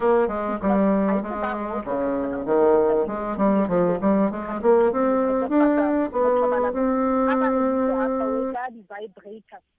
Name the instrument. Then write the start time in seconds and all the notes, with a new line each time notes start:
bassoon
0.00 A#3
0.28 G#3
0.62 G3
1.22 G#3
1.84 C#3
2.45 D#3
3.06 G#3
3.37 G3
3.68 F3
4.00 G3
4.30 G#3
4.62 A#3
4.91 C4
5.48 D4
6.12 B3
6.72 C4